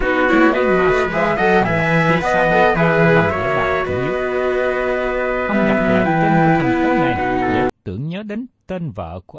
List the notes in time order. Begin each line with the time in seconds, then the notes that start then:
0.00 B3 D#4 F#4 B4
0.28 E4 C#5
0.52 F#4 B4 D#5
0.87 A3
1.08 G#3 G#4 E5
1.36 F#3 A4 D#5 F#5
1.63 E3 B4 E5 G#5
2.19 B3 D#5 F#5
2.50 A4
2.74 E3 G#4 B4 E5
3.30 A#3 F#4 C#5
3.85 B3 B4 D#5
5.50 G3 B3 E5
5.79 F#3
6.04 E3 E4 G5
6.60 B3 F#5
7.17 B2 D#4
7.41 A4